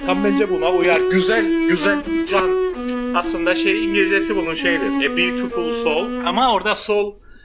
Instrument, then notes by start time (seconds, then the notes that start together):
viola
0.00 C#4
0.43 F#4
1.35 E4
1.78 D4
2.06 E4
2.27 F#4
2.74 B3
3.23 E4
4.58 C#4
5.03 B3
5.50 A#3
5.97 B3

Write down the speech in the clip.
Tam bence buna uyar. Güzel, güzel can. Aslında şey İngilizcesi bunun şeydir. A beautiful soul. Ama orada soul